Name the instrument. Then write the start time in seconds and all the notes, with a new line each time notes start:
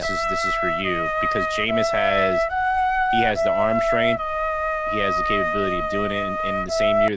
flute
0.02 E5
0.83 D#5
1.67 E5
2.48 F#5
3.34 E5
4.17 D#5
6.67 E5